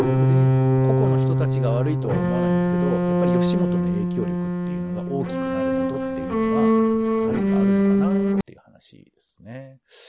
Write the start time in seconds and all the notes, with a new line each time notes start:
0.00 C3
2.11 F3
5.26 C4
6.30 A3
7.36 G3